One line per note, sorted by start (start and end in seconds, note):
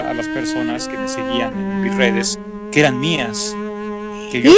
0.00 0.75 D#4
0.77 1.52 C4
1.52 2.25 G3
2.25 4.48 G#3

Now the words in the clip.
a, las personas que me seguían en mis redes que eran mías. Que yo